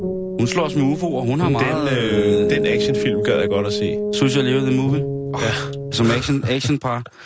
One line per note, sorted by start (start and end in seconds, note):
0.00 1.38 F#3
1.41 2.09 C#3
2.09 4.85 G#3
4.86 6.22 C#3